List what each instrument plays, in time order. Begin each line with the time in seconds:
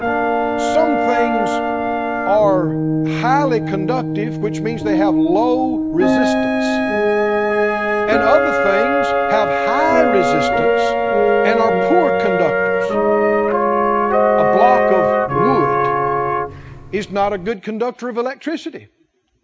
0.00 tuba A#3, trombone D4, horn A#4, trumpet F5
2.39 tuba D#3, trombone D#4, trumpet G5
4.80 tuba D#4
5.99 tuba C4, horn D#5, trumpet G#5
6.88 tuba G#3
7.49 trombone G#4
8.10 tuba C#4, horn C#5, trumpet F5
9.90 tuba B3
10.52 tuba A#3, trombone A#4
11.11 tuba G#3
11.70 tuba F#3
12.88 tuba G#3, trombone D#4, trumpet D#5
13.51 trombone F4, trumpet C#5
14.10 trombone F#4, horn C5, trumpet D#5
15.28 tuba C#3, trombone F4, horn G#4, trumpet C#5